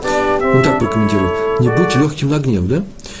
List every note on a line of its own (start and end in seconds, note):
0.00 0.42 B3
0.00 0.42 D4
0.00 0.80 G4
0.00 0.40 D5
0.40 0.83 C4
0.40 0.63 C4
0.40 0.80 E5
0.63 0.82 D4
0.80 1.65 A3
0.80 1.65 E4
0.80 2.03 A4
0.80 1.63 C#5
1.65 1.86 G#3
1.65 2.05 F#4
1.65 2.05 D5
1.86 2.05 F#3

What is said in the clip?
Он так прокомментировал. Не будь легким на гнев, да?